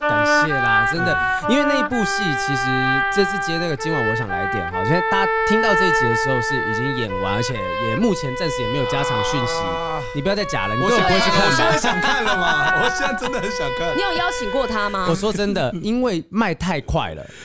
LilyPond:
\new Staff \with { instrumentName = "oboe" } { \time 4/4 \tempo 4 = 127 d'4 g'4 fis'4 d'4 | g'1 | a'4 g'4 a'2~ | a'2. b'4 |
c''4 b'2.~ | b'2 cis''2 | b'8 a'8 gis'4 fis'2 | b'1 | }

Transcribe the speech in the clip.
感谢啦，真的，因为那部戏其实这次接那个今晚我想来点哈，现在大家听到这一集的时候是已经演完，而且也目前暂时也没有加场讯息。啊、你不要再假了，你根本不会去看。我现在想看了吗？我现在真的很想看。你有邀请过他吗？我说真的，因为卖太快了，